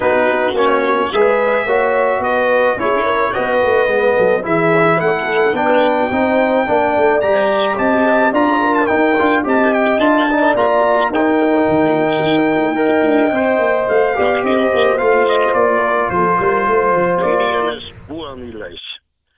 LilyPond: <<
  \new Staff \with { instrumentName = "trumpet" } { \time 4/4 \tempo 4 = 108 b'4 cis''4 e''2 | dis''4 cis''4 dis''2 | e''4 fis''4 g''2~ | g''4 ais''4 a''4 ais''8. a''16 |
g''4 a''8 g''8 a''4 ais''4 | g''1~ | g''4 f''4 dis''4 f''8 dis''8 | d''4 c''2 d''4 | }
  \new Staff \with { instrumentName = "horn" } { \time 4/4 fis'2 b'4 cis''4 | b'4 gis'8 ais'8 b'4. a'8 | gis'4 a'4 b'4 c''4 | d''2 dis''4 d''8 ais'8~ |
ais'4 dis''4. d''4. | ais'2. dis''4~ | dis''4. d''8 c''2~ | c''8 ais'8 a'8 ais'8 c''4. ais'8 | }
  \new Staff \with { instrumentName = "trombone" } { \time 4/4 dis'4 cis'4 gis'4 fis'4~ | fis'4 e'4 fis'4 b4 | e'2 d'4 dis'4 | d'4 g'2 f'4 |
dis'8 f'8 g'4 f'8 dis'8 f'4 | dis'2. ais'4 | c''4. g'4. f'4~ | f'1 | }
  \new Staff \with { instrumentName = "tuba" } { \time 4/4 b4 ais4 gis4 ais4 | b4 cis'4 b8 a8 gis8 fis8 | e4 a4 b4 c'4 | ais8 a8 g4 c'4 d'4 |
dis'8 d'8 c'4 d'4 ais4 | dis'4 dis4 dis'4. d'8 | c'8 ais8 a8 b8 c'8 ais8 a4 | ais4 f8 g8 a8 f8 ais4 | }
>>